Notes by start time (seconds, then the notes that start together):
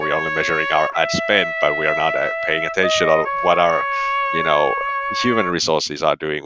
0.00 C#5
0.93 E5
2.81 D#5
3.24 C#5